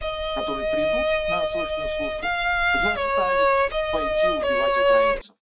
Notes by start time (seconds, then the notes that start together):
0.01 D#5
2.22 F5
2.96 C#5
3.71 D#5
4.42 C#5